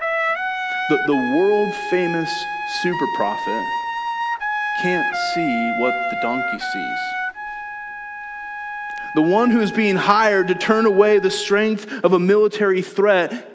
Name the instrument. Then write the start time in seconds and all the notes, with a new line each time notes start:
trumpet
0.00 E5
0.35 F#5
1.10 G#5
2.91 A#5
4.39 G#5
5.12 F5
6.59 F#5
7.32 G#5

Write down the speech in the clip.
The, the world famous super prophet can't see what the donkey sees. The one who is being hired to turn away the strength of a military threat